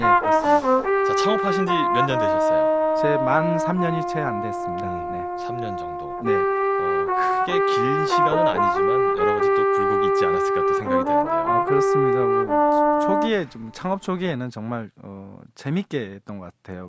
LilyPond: \new Staff \with { instrumentName = "trombone" } { \time 4/4 \tempo 4 = 144 f'8 dis'8 d'8 c'8 g'2 | f'4 dis'2.~ | dis'4 f'2.~ | f'2. g'4~ |
g'4 fis'4 g'4. f'8 | dis'8 f'8 g'4 gis'8 g'4.~ | g'2 c'8 d'8 e'8 f'8 | g'2 d'2 | }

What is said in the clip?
예, 그렇습니다. 자, 창업하신 지 몇 년 되셨어요? 제 만 3년이 채 안 됐습니다. 음, 네. 3년 정도. 네. 어, 크게 긴 시간은 아니지만 여러 가지 또 굴곡이 있지 않았을까 또 생각이 되는데요. 아, 그렇습니다. 뭐 초기에 좀 창업 초기에는 정말 어 재밌게 했던 것 같아요.